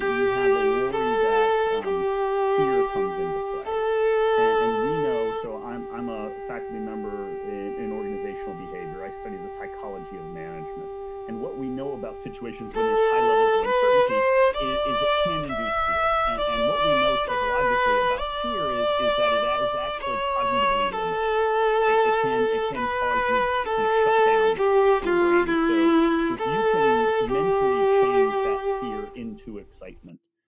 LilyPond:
\new Staff \with { instrumentName = "violin" } { \time 4/4 \tempo 4 = 66 g'4 a'4 g'2 | a'2 g'2~ | g'1~ | g'2 a'4 b'8 c''8 |
d''4 e''4 d''4 b'4 | d''2 cis''4 a'4~ | a'4 b'4 a'4 g'8 f'8 | e'4 a'4 g'2 | }